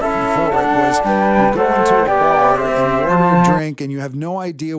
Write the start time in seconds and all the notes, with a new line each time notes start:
0.00 C#4 E4 A4 E5
0.51 D4 F#5
1.03 G3 B4 G5
1.53 A3 A4 C5 F#5
2.06 B3 G4 D5 G5
2.55 C4 C5 E5
3.04 F3 F4 A5